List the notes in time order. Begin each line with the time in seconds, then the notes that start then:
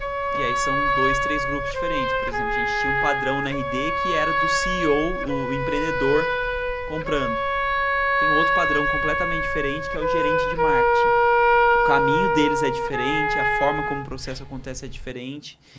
0.00 C#5
1.74 C5
2.31 G#4
3.50 C#5
5.28 B4
7.04 C#5
9.99 B4
10.57 A#4
12.91 G#4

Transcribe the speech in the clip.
E aí são dois, três grupos diferentes. Por exemplo, a gente tinha um padrão na RD que era do CEO, o empreendedor, comprando. Tem outro padrão completamente diferente, que é o gerente de marketing. O caminho deles é diferente, a forma como o processo acontece é diferente.